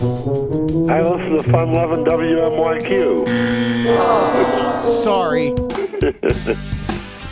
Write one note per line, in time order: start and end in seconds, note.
0.00 0.24 B2
0.24 0.48 C#3
0.49 0.72 D#3
0.72 0.96 E3
0.96 1.44 F#3
1.46 1.92 B2
1.92 2.39 B3
2.39 2.86 A#3
2.86 3.82 B3
3.84 4.30 A#3
4.30 4.78 B3
4.83 5.28 A#3
5.28 5.76 B3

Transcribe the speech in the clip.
I listen to Fun Loving WMYQ. Sorry.